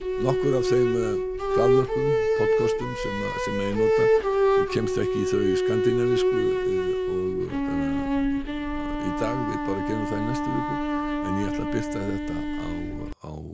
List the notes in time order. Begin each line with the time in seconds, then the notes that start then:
0.00 F#4
1.38 G4
1.87 A4
2.80 B4
3.75 A4
4.22 G4
4.67 F#4
7.49 C#4
8.46 D4